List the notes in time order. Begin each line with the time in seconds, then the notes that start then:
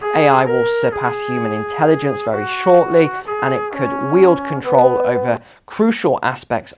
0.01 G#4
0.45 A#4
0.92 G#4
2.32 F#4
3.26 G#4
3.72 C#4
4.63 B3